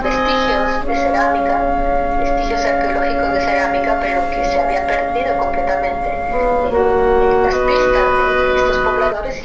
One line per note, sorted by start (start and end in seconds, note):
0.00 0.80 C4
0.00 6.70 G#4
0.00 0.85 D#5
0.00 0.83 G#5
0.80 6.27 C#4
0.80 7.51 C#5
0.86 6.73 F5
6.31 6.69 B3
6.69 7.51 A#3
6.69 9.12 F#4
6.69 7.51 F#5
7.51 9.12 B3
7.51 9.12 B4
7.51 9.12 D#5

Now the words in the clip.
vestigios de cerámica, vestigios arqueológicos de cerámica, pero que se había perdido completamente eh, en las pistas de, de estos pobladores